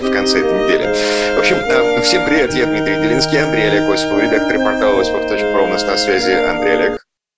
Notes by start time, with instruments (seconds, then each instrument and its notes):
0.00 tuba C4, horn D#4, clarinet G4, violin D#5
0.40 tuba A#3
0.80 tuba G#3, clarinet C5, violin F5
1.64 tuba A#3, horn D4, clarinet A#4
2.45 tuba D#3, horn D#4, violin G5
3.69 tuba D#4
4.13 tuba D4
4.52 tuba C4, clarinet C5
4.94 tuba A#3
5.34 tuba G#3, violin F5
6.16 tuba A#3, horn D4, clarinet A#4
6.59 clarinet G#4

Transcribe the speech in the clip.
в конце этой недели. В общем, э, всем привет, я Дмитрий Делинский, Андрей Олег Осипов, редактор портала осипов.про у нас на связи. Андрей Олег.